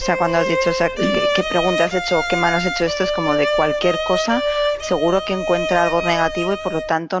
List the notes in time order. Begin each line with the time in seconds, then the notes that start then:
0.01 C5
0.96 D5
1.41 D#5
1.89 F5
2.85 D5
3.81 D#5
4.29 D5
4.79 D#5